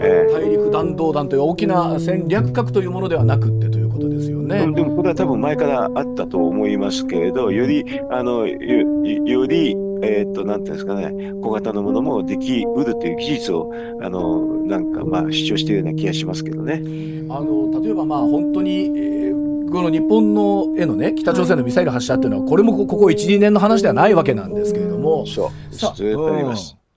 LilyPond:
\new Staff \with { instrumentName = "tuba" } { \time 4/4 \tempo 4 = 76 a8 gis8 fis4 e4 b,4 | a,4 d4 d'8 c'8 b4 | c'4 b4 cis'4 d'4 | g2. c'4 |
ais2 dis'4 dis4~ | dis2 dis'4 d'4~ | d'4 dis'2 b4 | c'4 gis4 g4 gis4 | }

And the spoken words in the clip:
ええ。大陸弾道弾という大きな戦略核というものではなくってということですよね。うん、でもこれは多分前からあったと思いますけれど、うん。よりあのよよりえーっとなんていうんですかね。小型のものもできうるという技術をあのなんかまあ主張しているような気がしますけどね。あの例えばまあ本当に、えーこの日本のへのね北朝鮮のミサイル発射っていうのはこれもこここ12年の話ではないわけなんですけれども、うんそう。さずっとあります。